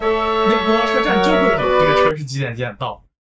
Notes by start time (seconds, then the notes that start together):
0.00 A3 A4 C#5 E5
1.05 F#3 A#4 F#5
1.31 E5
1.57 B3 F#4 B4 D5
1.84 G4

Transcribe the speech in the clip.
那个公交车站就会有这个车是几点几点到。